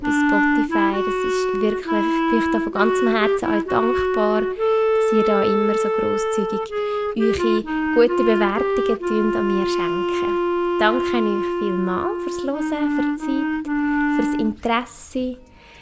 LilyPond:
\new Staff \with { instrumentName = "clarinet" } { \time 4/4 \tempo 4 = 132 d'4. e'8 fis'2 | e'2 fis'4 g'8 e'8 | fis'2 a'2~ | a'2~ a'8. gis'4 g'16~ |
g'16 f'8 dis'4 f'4 g'4 f'16~ | f'1~ | f'2.~ f'8 dis'8 | d'4 dis'4 d'2 | }